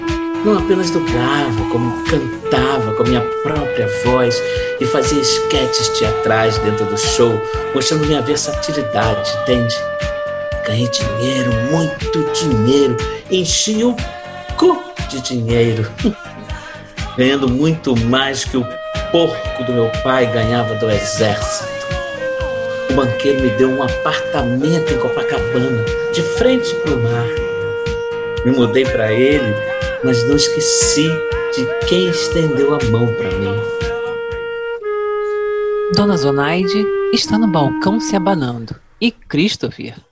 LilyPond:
\new Staff \with { instrumentName = "clarinet" } { \time 4/4 \tempo 4 = 50 e'2 a'4 b'4 | a'2. d''4~ | d''4 cis''4 a'4 d''4~ | d''2.~ d''8 dis''8~ |
dis''2 cis''8 c''4.~ | c''8 ais'2.~ ais'8 | c''4 ais'2.~ | ais'4 gis'4. g'8 dis'4 | }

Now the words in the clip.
não apenas dublava, como cantava com a minha própria voz e fazia esquetes teatrais dentro do show, mostrando minha versatilidade, entende? Ganhei dinheiro, muito dinheiro, enchi o cu de dinheiro, ganhando muito mais que o porco do meu pai ganhava do exército. O banqueiro me deu um apartamento em Copacabana, de frente para o mar. Me mudei para ele, mas não esqueci de quem estendeu a mão para mim. Dona Zonaide está no balcão se abanando e Christopher